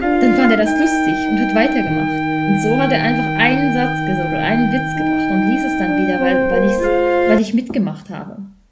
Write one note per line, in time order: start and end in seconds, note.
0.00 0.59 D4
0.00 0.60 F4
0.00 6.18 A#4
0.00 0.62 F5
0.59 1.83 D#4
0.59 6.79 D#4
0.59 6.83 G5
1.86 4.94 D#3
4.94 5.87 D#4
5.87 6.17 D4
6.17 6.48 C4
6.17 7.38 C5
6.49 6.80 A#3
6.79 7.38 G#3
6.79 7.38 F4
6.79 7.38 F5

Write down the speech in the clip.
dann fand er das lustig und hat weitergemacht. Und so hat er einfach einen Satz gesagt oder einen Witz gebracht und ließ es dann wieder, weil, weil, weil ich mitgemacht habe.